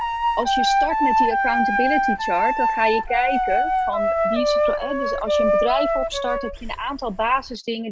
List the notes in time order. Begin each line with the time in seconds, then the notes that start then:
0.00 A#5
0.44 G5
0.89 A5
1.30 G5
2.17 A5
3.07 F#5
3.92 E5
4.35 D5
4.79 C#5
5.26 D5
5.66 E5
6.12 C#5